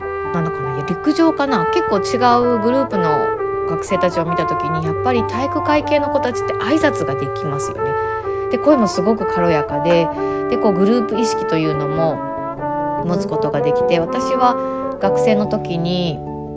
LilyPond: \new Staff \with { instrumentName = "trombone" } { \time 4/4 \tempo 4 = 124 g'2. a'4 | g'8. fis'16 e'4 a'4 g'4 | f'8 e'16 f'4~ f'16 g'4 f'4 | d'4 g'2. |
a'4 g'4 f'8 g'8 a'4 | d'4 g'2 a'4 | g'4 e'4 d'4 g8 a8 | b4 c'2 b4 | }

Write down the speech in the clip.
なんだかな陸上かな結構違うグループの学生たちを見た時にやっぱり体育会系の子たちって挨拶ができますよね。で声もすごく軽やかででこうグループ意識というのも持つことができて私は学生の時に